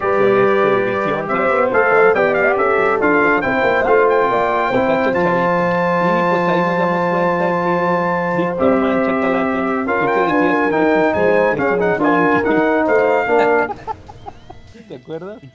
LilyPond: <<
  \new Staff \with { instrumentName = "trumpet" } { \time 4/4 \tempo 4 = 140 d''2. e''4 | f''4 g''8 f''8 e''4 f''4 | g''4 f''8 g''2~ g''8 | a''1~ |
a''1 | e''2. f''8 g''8 | gis''4 g''4 gis''4 f''8 fis''8 | gis''4 fis''4 f''2 | }
  \new Staff \with { instrumentName = "horn" } { \time 4/4 b'2. c''4~ | c''4 d''4 a'2 | c''2 d''4 c''4~ | c''1~ |
c''1~ | c''2. ais'4 | b'8 ais'4. c''4 gis'4 | ais'2 c''4 ais'4 | }
  \new Staff \with { instrumentName = "trombone" } { \time 4/4 g'1 | a'4 g'2 f'4 | e'4 f'2 e'4 | f'1~ |
f'1 | g'2. f'4~ | f'4 dis'2 cis'8 dis'8 | f'4 dis'2 d'4 | }
  \new Staff \with { instrumentName = "tuba" } { \time 4/4 g2. c'8 b8 | a4 b4 cis'4 d'4 | c'8 ais8 a4 ais4 c'4 | f1~ |
f1 | c'2. cis'4 | d'4 dis'4 gis4 cis'4 | d'4 dis'4 a4 ais4 | }
>>